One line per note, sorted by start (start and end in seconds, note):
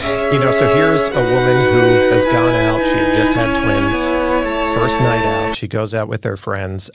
0.00 1.11 C#4
0.00 1.12 G#4
0.00 1.12 C#5
0.00 1.11 E5
1.11 2.26 D#4
1.11 2.23 F#4
1.11 3.34 B4
1.11 2.22 F#5
2.24 5.55 E4
2.24 2.79 E4
2.24 4.44 G#5
2.79 3.35 D#4
3.34 3.91 C#4
3.34 5.55 C#5
3.91 4.43 B3
4.43 5.54 A3
4.43 5.55 A5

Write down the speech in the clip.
You know, so here's a woman who has gone out. She had just had twins. First night out, she goes out with her friends.